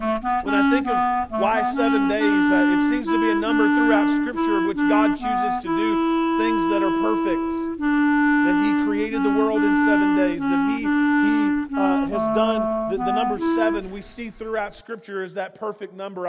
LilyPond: \new Staff \with { instrumentName = "clarinet" } { \time 4/4 \tempo 4 = 139 a8 b8 cis'4 b4 a8 b8 | cis'4 d'2 e'4 | d'2 e'4 d'4 | b4 e'2.~ |
e'2 d'2~ | d'4 cis'4 d'2 | cis'4 d'2 cis'4 | a2 b4 e'4 | }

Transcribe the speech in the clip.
When I think of why seven days, uh, it seems to be a number throughout Scripture of which God chooses to do things that are perfect. That he created the world in seven days, that he, he uh, has done the, the number seven we see throughout Scripture is that perfect number.